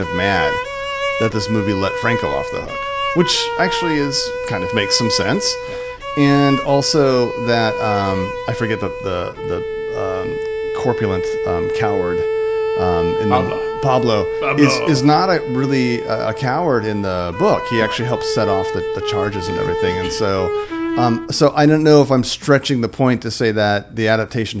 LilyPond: \new Staff \with { instrumentName = "violin" } { \time 4/4 \tempo 4 = 90 b'4 cis''4 b'2 | cis''8. b'16 ais'4 b'2~ | b'4 cis''4 b'2~ | b'2 a'2~ |
a'1~ | a'1~ | a'2 b'4 a'4~ | a'8 gis'8 a'4. gis'8 e'4 | }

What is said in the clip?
of mad that this movie let Franco off the hook, which actually is kind of makes some sense. And also that um, I forget the the the um, corpulent um, coward um, in Pablo. the Pablo, Pablo. is is not a really a, a coward in the book. He actually helps set off the, the charges and everything. And so, um, so I don't know if I'm stretching the point to say that the adaptation